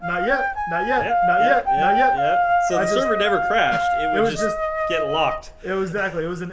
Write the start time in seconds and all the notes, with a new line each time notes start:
0.00 F5
0.27 G5
0.54 G#5
1.07 F5
1.64 G5
2.16 F5
2.70 D#5
3.23 F5
4.34 D#5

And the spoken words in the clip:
Not yet. Not yet. Yep, not yep, yet. yep, not yet. Yep. So I the just- server never crashed. It would was just, just- get locked. It was exactly. It was an